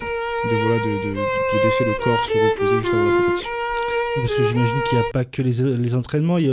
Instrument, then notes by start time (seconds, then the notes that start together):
violin
0.00 A#4
1.14 C5
1.98 A#4
2.28 A4
2.57 G4
2.83 F4
3.43 A#4
4.27 G#4
4.55 A#4